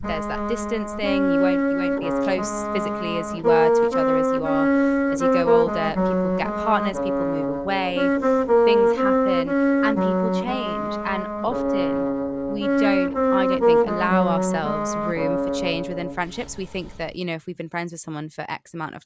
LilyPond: \new Staff \with { instrumentName = "bassoon" } { \time 4/4 \tempo 4 = 119 gis2 cis'2 | cis8. gis2 ais4 c'16~ | c'8. cis'4. c'8 ais8 gis8 fis16~ | fis8. gis4 cis2 cis'16~ |
cis'16 c'8 ais4 c'4 cis'4 fis16~ | fis8. gis2 cis4~ cis16~ | cis4 cis'4 c'4 ais8 gis8 | fis4 gis4 cis2 | }